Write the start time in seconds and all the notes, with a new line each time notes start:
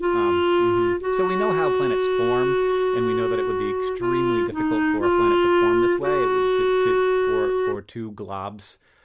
0.00 F4
1.00 F#4
3.99 F4
4.51 D#4
5.00 F4
6.00 F#4